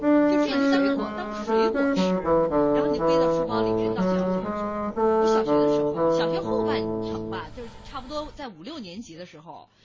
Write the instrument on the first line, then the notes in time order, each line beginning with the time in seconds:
bassoon
0.00 D4
0.48 C#4
0.96 G#3
1.46 A3
1.73 C#4
1.95 F#3
2.24 E3
2.49 D3
2.97 E3
3.46 A2
3.97 F#3
4.42 G#3
4.95 A3
5.44 D3
5.93 E3
6.41 A2